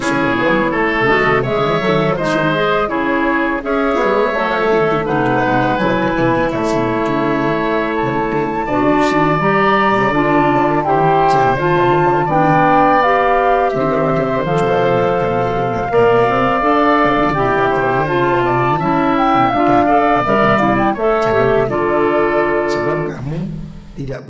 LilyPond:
<<
  \new Staff \with { instrumentName = "flute" } { \time 4/4 \tempo 4 = 83 cis''4. dis''8 e''4 dis''4 | cis''4 e''2 fis''4 | gis''4 e''2 a''4~ | a''4 ais''4 a''4 g''4 |
a''4 g''4 f''4 e''4 | f''1 | g''4 a''4. g''8 f''4 | e''8 f''16 g''16 e''4 d''2 | }
  \new Staff \with { instrumentName = "oboe" } { \time 4/4 gis'4 a'4 cis''4 c''4 | gis'4 cis''2 b'4~ | b'4 cis''2. | d''2. c''4~ |
c''4 d''2 c''4~ | c''2 d''2~ | d''8 c''4 d''8 e''4. d''8~ | d''4 cis''4 a'2 | }
  \new Staff \with { instrumentName = "clarinet" } { \time 4/4 e'4. fis'8 gis'8 a'8 dis'8 gis'8 | e'4 gis'4 a'4 dis'4 | e'1 | fis'4 g'4 f'4 g'4 |
f'4 d'4 g'2 | a'2 ais'4 a'4 | g'4 f'4 e'4 f'8 a'8 | ais'8 e'8 a'8 g'8 f'2 | }
  \new Staff \with { instrumentName = "bassoon" } { \time 4/4 cis'8 b8 a4 gis8 fis8 gis4 | cis4 cis'8 b8 a4. gis8 | fis8 e8 a2. | d'4 g4 d'4 e'4 |
f'4 b2 c'4 | f2 ais8 c'8 d'4 | e'4 f'4 cis'4 d'4 | g4 a4 d2 | }
>>